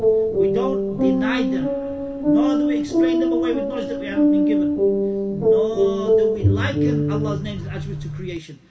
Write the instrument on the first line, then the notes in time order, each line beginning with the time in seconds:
tuba
0.00 A3
0.33 G3
0.98 C4
1.61 C#4
2.23 D4
2.92 E4
3.52 C#4
4.14 D4
4.76 G3
5.41 A3
5.75 G3
6.05 A3
6.41 G2
6.73 D3